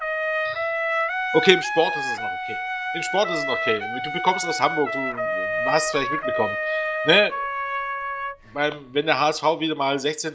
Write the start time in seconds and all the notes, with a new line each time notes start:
0.00 D#5
0.54 E5
1.08 F#5
1.62 G#5
2.17 F#5
3.23 E5
3.80 F#5
4.85 E5
5.16 D#5
5.93 C#5
6.22 D#5
7.29 C#5